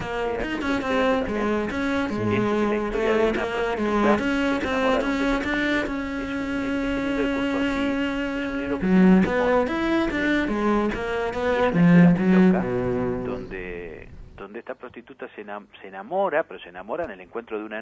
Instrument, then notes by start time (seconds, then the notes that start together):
cello
0.00 A#3
0.41 D#4
0.61 C#4
0.81 C4
1.27 G#3
1.70 C#4
2.09 G#3
2.92 A3
3.36 A#3
3.77 G#3
4.18 C#4
4.64 C4
5.00 C#4
5.44 D4
5.86 C#4
8.81 F#3
9.25 B3
9.67 E4
10.11 D4
10.48 G#3
10.94 A#3
11.33 B3
11.73 F3
12.18 F#3
12.59 B2